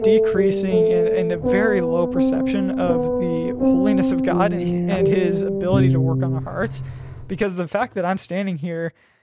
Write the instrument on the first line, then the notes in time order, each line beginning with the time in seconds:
tuba
0.00 A3
0.34 G3
0.69 A3
1.43 B3
2.14 C4
2.86 B3
3.59 C4
4.29 F3
4.97 G3
5.71 C3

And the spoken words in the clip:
decreasing and, and a very low perception of the holiness of God and, Yeah. and his ability to work on our hearts. Because the fact that I'm standing here,